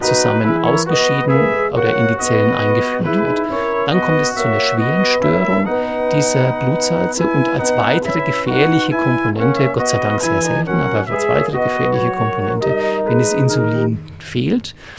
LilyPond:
<<
  \new Staff \with { instrumentName = "trumpet" } { \time 4/4 \tempo 4 = 138 b'4. cis''8 dis''4 e''4 | fis''4 dis''2 b'4 | cis''4 dis''4 e''4 dis''4 | e''4 fis''2.~ |
fis''8 gis''4 fis''4 e''4 fis''8~ | fis''8 gis''4 fis''8 e''8 dis''4 gis''8~ | gis''8 fis''4 e''4 dis''4 cis''8~ | cis''4 dis''4 b'4 ais'4 | }
  \new Staff \with { instrumentName = "horn" } { \time 4/4 fis'4 gis'8 ais'8 b'2 | cis''4 b'2 gis'4 | ais'4 b'4 cis''4 b'4~ | b'8 ais'8 b'2.~ |
b'1~ | b'4. cis''4 b'4.~ | b'8 ais'4 b'8 cis''8 dis''8 b'4 | ais'2~ ais'8 gis'4 g'8 | }
  \new Staff \with { instrumentName = "trombone" } { \time 4/4 dis'4 e'4 fis'4 gis'4 | fis'2. e'4~ | e'4 fis'2. | e'4 dis'2.~ |
dis'8 e'4 dis'4 e'4 fis'8~ | fis'8 e'4 cis'4 fis'4 e'8 | dis'8 cis'4 gis'4 fis'4.~ | fis'4 dis'2. | }
  \new Staff \with { instrumentName = "tuba" } { \time 4/4 b4 e4 b4 ais8 gis8 | ais4 b2 e'8 dis'8 | cis'4 b4 ais4 b4 | cis'4 b2.~ |
b8 e'4 b4 cis'4 dis'8~ | dis'8 e'4 ais4 b4 e8~ | e8 fis4 gis8 ais8 b4 fis8~ | fis4 g4 gis4 dis4 | }
>>